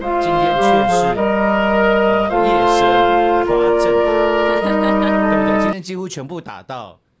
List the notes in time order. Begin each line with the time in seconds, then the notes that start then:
0.00 G#3 F4 C5 F5
0.54 G3 G4
0.87 F3 G#4
1.15 G3 A#4 D#5
2.29 A3 F4 C5 F5
3.45 A#3 A#4 D5
4.04 A3
4.59 G3 D#4 D#5
5.21 A4